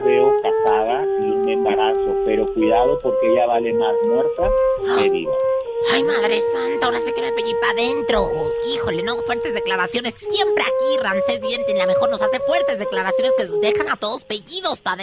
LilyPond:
\new Staff \with { instrumentName = "horn" } { \time 4/4 \tempo 4 = 138 gis'4 a'4 g'2~ | g'2 b'4 c''4 | ais'2 c''4 g'4 | c''4 ais'2.~ |
ais'1~ | ais'2.~ ais'8 gis'8~ | gis'8 c''4 cis''8. c''16 cis''4. | c''8 cis''4 c''16 ais'16 c''4 gis'4 | }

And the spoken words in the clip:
veo casada y un embarazo, pero cuidado porque ella vale más muerta que viva. Ay, madre santa, ahora sé que me pellí para adentro. Híjole, no, fuertes declaraciones. Siempre aquí, Ramsés Viente, en la mejor nos hace fuertes declaraciones que dejan a todos pellidos para